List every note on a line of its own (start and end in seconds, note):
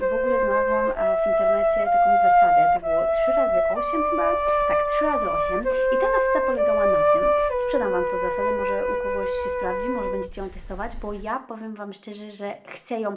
0.00 0.94 C5
0.94 1.85 E5
1.85 2.78 F5
2.82 3.75 E5
3.75 5.62 D5
5.63 6.56 C5
6.56 7.49 D5
7.49 10.30 B4